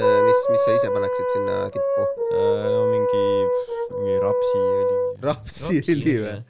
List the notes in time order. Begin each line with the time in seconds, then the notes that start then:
0.00 B4
0.42 C#5
0.85 B4
1.72 C#5
2.17 A#4
2.59 B4
3.68 A#4
3.90 B4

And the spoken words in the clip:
mis, mis sa ise paneksid sinna tippu? no mingi, mingi rapsiõli. rapsiõli või?